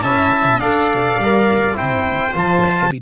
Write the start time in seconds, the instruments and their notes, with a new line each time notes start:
0.00 double bass C#4, trombone E4, viola E5, trumpet A5
0.58 double bass D4, trombone A4, viola D5, trumpet F5
1.17 double bass G3, trombone A#4
1.73 double bass C4, trombone E4, viola C5, trumpet G5
2.32 double bass F3, trombone F4, trumpet A5